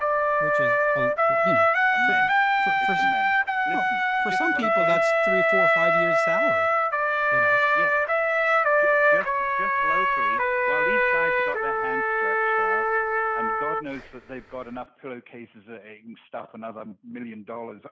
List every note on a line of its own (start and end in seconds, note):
0.00 1.15 D5
1.17 1.74 E5
1.74 2.28 F#5
2.28 3.44 G5
3.46 4.62 F#5
4.62 6.91 E5
6.91 8.07 D5
8.08 8.64 E5
8.64 9.22 D5
9.24 10.38 C#5
10.38 11.54 B4
11.54 13.85 A4